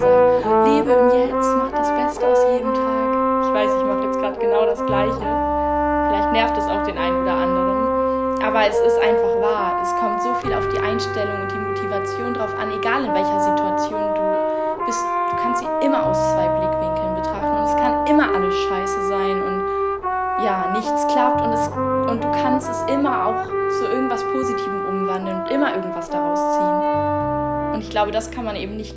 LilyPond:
\new Staff \with { instrumentName = "trombone" } { \time 4/4 \tempo 4 = 69 b8 a8 b8 c'8 d'8 b8 c'4~ | c'4 ais8 c'8 d'2 | c'2 ais4 f'4 | g'2. d'4 |
dis'4 f'4 dis'2 | d'4 g'2 fis'4 | d'4 c'8 d'8 e'8 fis'8 g'4~ | g'4 e'4 d'2 | }